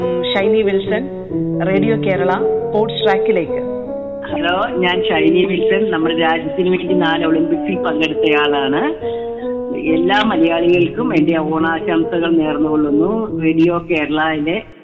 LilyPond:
\new Staff \with { instrumentName = "tuba" } { \time 4/4 \tempo 4 = 140 b4 a8 g8 fis4 e4 | d4 g8 a8 ais4 a4 | b4 cis'4 d'8 cis'8 b8 a8 | g4 a4 b4 cis'4 |
d'2 b4 a4~ | a4 ais4 b4 c'4 | cis'4 cis8 dis8 f4 fis8 gis8 | ais8 fis8 b8 ais8 gis8 fis8 e4 | }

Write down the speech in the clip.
ഷൈനി വിൽസൺ റേഡിയോ കേരള സ്പോർട്സ് ട്രാക്കിലേക്ക്. ഹലോ ഞാൻ ഷൈനി വിൽസൺ. നമ്മുടെ രാജ്യത്തിന് വേണ്ടി നാല് ഒളിമ്പിക്സിൽ പങ്കെടുത്തയാളാണ്. എല്ലാ മലയാളികൾക്കും എന്റെ ഓണാശംസകൾ നേർന്നുകൊള്ളുന്നു. റേഡിയോ കേരളയിലെ